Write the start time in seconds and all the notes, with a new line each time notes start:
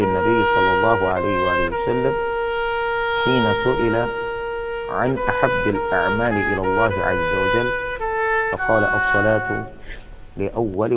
0.00 A#4
1.15 C5
1.71 A#4
5.15 B4
5.72 A#4
6.29 G#4
6.63 A#4
6.89 B4
7.99 A4
8.57 F#4